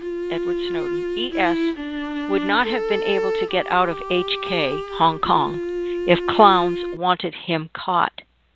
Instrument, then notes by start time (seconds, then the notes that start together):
viola
0.00 F4
1.31 E4
1.75 D4
2.62 A4
3.48 G4
5.25 F4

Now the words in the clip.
Edward Snowden, ES would not have been able to get out of HK, Hong Kong, if clowns wanted him caught.